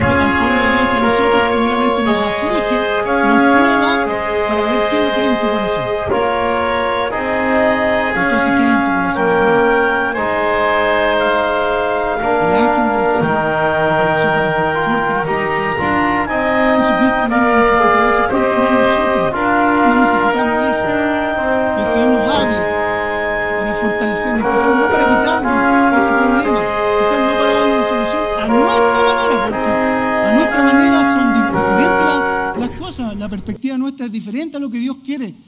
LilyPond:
<<
  \new Staff \with { instrumentName = "clarinet" } { \time 4/4 \tempo 4 = 59 cis''2 dis''4 f''4 | dis''2 cis''4 dis''4 | f''4 g''4 gis''4 f''4~ | f''4 g''2 ais''4 |
gis''8 g''8 f''4 dis''4 f''4 | g''2 gis''2 | fis''4 f''4 dis''2 | cis''4 dis''4 f''4 fis''4 | }
  \new Staff \with { instrumentName = "oboe" } { \time 4/4 gis'4 ais'8 cis''4 c''8 cis''4 | c''2 ais'4 gis'4~ | gis'4 ais'4 c''2 | ais'1 |
dis''4 d''4 c''4 ais'4~ | ais'4 c''2. | ais'4 gis'8 ais'8 c''2 | ais'4 gis'2 ais'4 | }
  \new Staff \with { instrumentName = "trombone" } { \time 4/4 f'2 gis'2~ | gis'2 f'4 dis'4 | cis'2 dis'2 | d'4 dis'4. f'8 g'8 f'8 |
dis'4 ais'8 gis'8 g'4 f'4 | dis'1 | cis'8 dis'8 f'8 g'8 gis'2 | f'4 dis'4 cis'2 | }
  \new Staff \with { instrumentName = "double bass" } { \time 4/4 cis'8 c'8 ais4 gis4 cis'4 | gis2 ais4 c'4 | cis'4 ais4 gis2 | ais4 dis2 dis'8 d'8 |
c'4 ais4 c'4 d'4 | dis'8 d'8 c'8 ais8 gis2 | ais8 c'8 cis'4 gis2 | ais4 c'4 cis'4 fis4 | }
>>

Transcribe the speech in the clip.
al pueblo de Dios y a nosotros primeramente nos aflige, nos prueba para ver qué es lo que hay en tu corazón. Entonces, ¿qué hay en tu corazón hoy día? El ángel del cielo apareció para fortalecer al Señor. Si Jesucristo mismo necesitó eso, ¿cuánto más nosotros no necesitamos eso? Que el Señor nos hable, para fortalecernos, quizás no para quitarnos ese problema, quizás no para darle una solución a nuestra manera, porque a nuestra manera son diferentes las cosas, la perspectiva nuestra es diferente a lo que Dios quiere